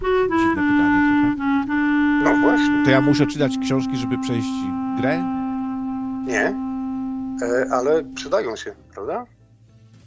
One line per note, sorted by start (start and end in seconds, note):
0.01 0.29 F#4
0.29 0.55 E4
0.55 1.36 D4
1.36 1.64 C#4
1.67 3.33 D4
3.33 8.33 C4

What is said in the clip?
dziwne pytanie trochę. No właśnie. To ja muszę czytać książki, żeby przejść grę? Nie, e, ale przydają się, prawda?